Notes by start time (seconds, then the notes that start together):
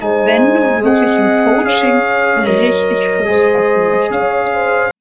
0.00 G#3 D#4 C5 G#5
0.83 C4 G#4 D#5 F#5
1.65 C#4 C#5 F5
2.45 F#3 A#4 D#5
3.24 G#3 G#4 C5
4.10 C#4 C#5 F5
4.53 C5